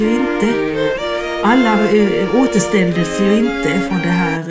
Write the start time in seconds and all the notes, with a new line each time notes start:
0.00 A#3 D4 F4 A#4
0.45 D#3 D#4 G4
0.70 A4 C5
0.96 A#3 F4 A#4 D5
1.20 D#5
1.44 A3 C5 F5
1.92 A#3 A#4 D5
2.90 C4 D#4 G#4 D#5
3.39 C#4 F5
3.89 A#3 A#4 G5